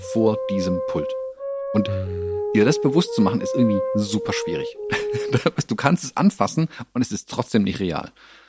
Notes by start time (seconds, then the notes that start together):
0.00 C5
1.36 C#5
2.04 G#4
3.04 A#4
3.37 C5
4.05 A#4
4.74 G#4